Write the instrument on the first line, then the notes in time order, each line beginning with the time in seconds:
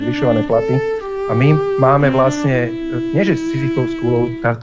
viola
0.00 D4
0.51 A4
1.00 G4
1.99 C4
2.24 D4
2.51 E4